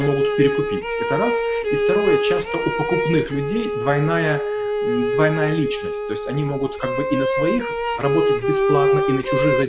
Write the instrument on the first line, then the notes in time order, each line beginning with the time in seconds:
violin
0.00 G#4
0.81 A#4
1.64 G#4
2.44 A#4
3.30 G#4
6.79 C5
7.59 A#4
8.01 G#4
8.41 G4
9.24 C5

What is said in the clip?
могут перекупить. Это раз. И второе, часто у покупных людей двойная, двойная личность. То есть они могут как бы и на своих работать бесплатно, и на чужих за